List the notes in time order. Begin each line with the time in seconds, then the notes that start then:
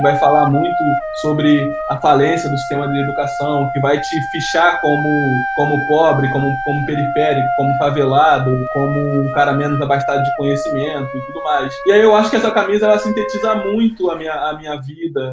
0.00 G5
0.52 F5
1.00 D#5
1.99 F5
3.95 G5
6.90 F5
7.87 D#5
9.86 F5
10.35 D#5
10.84 C#5
12.80 C5